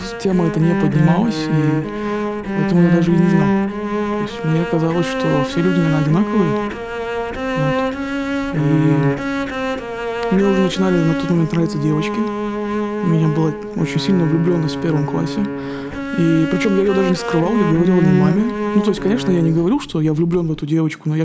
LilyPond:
\new Staff \with { instrumentName = "cello" } { \time 4/4 \tempo 4 = 98 ais8 gis8 g8 f8 dis4 gis4 | g8 f8 g4 gis4 ais4 | c'4 cis'4 gis4 ais4 | c'4 cis'4 cis4 cis'8 c'8 |
ais4 c'8 cis'4 gis4.~ | gis2~ gis8 cis4.~ | cis2 cis'4. c'8 | ais8 gis8 fis4 gis4 cis4 | }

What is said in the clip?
тема эта не поднималась, и поэтому я даже и не знал. То есть мне казалось, что все люди, наверное, одинаковые. Вот. И мне уже начинали на тот момент нравиться девочки. У меня была очень сильная влюбленность в первом классе. И причем я ее даже не скрывал, я говорил не маме. Ну, то есть, конечно, я не говорил, что я влюблен в эту девочку, но я